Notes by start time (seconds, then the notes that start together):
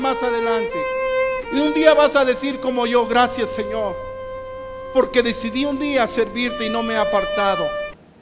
0.00 A#4
0.69 C5
1.43 A#4
2.15 C5
6.47 D5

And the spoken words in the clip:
más adelante. Y un día vas a decir como yo, gracias Señor, porque decidí un día servirte y no me he apartado.